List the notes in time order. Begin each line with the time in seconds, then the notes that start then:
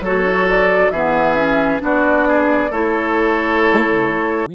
0.00 F#3 F#4 A4 C#5
0.49 D5
0.90 E3 B3 G#4 E5
1.35 C#4
1.79 B3 D4 F#4 D5
2.28 G#4
2.70 A3 E4 A4 C#5